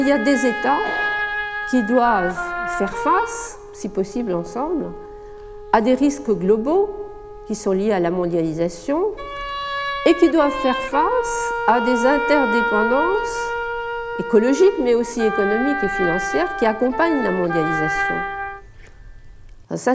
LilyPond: \new Staff \with { instrumentName = "oboe" } { \time 4/4 \tempo 4 = 103 gis'2.~ gis'8 fis'8 | f'4 ais'4 gis'2~ | gis'1~ | gis'2.~ gis'8. cis''16~ |
cis''4.~ cis''16 c''4 ais'4~ ais'16~ | ais'1~ | ais'2 g'2~ | g'4 a'4 g'2 | }